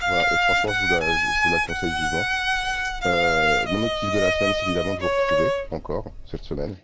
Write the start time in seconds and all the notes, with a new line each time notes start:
0.00 F5
0.67 F#5
1.00 G#5
1.68 F#5
3.01 F5
3.65 D#5
5.00 C#5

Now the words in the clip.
Voilà. Et franchement, je vous la, je, je vous la conseille vivement. Euh, mon autre kiff de la semaine, c'est évidemment de vous retrouver encore cette semaine.